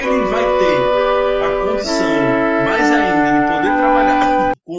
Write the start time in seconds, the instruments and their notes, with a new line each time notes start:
0.00 bassoon B3, clarinet F#4, oboe B4, flute D5
0.92 clarinet G4
1.83 bassoon C#4, clarinet E4, oboe A4, flute E5
2.74 clarinet D4, bassoon D4, flute F#5
3.64 bassoon B3, oboe B4, flute G5